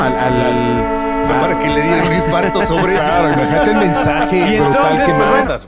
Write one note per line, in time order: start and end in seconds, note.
0.00 2.74 A3
0.00 2.73 C#4
0.00 4.55 A4
0.00 2.74 E5
2.73 5.45 D4
2.73 4.54 D4
2.73 4.56 F#5
4.54 4.99 A#3
4.54 5.00 A#4
4.54 5.45 G5
5.01 5.45 A3
5.01 5.45 C5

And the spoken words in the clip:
Al, al- No a- para que le diera un infarto sobre Claro, imagínate el mensaje y brutal entonces, que pues bueno, mandas.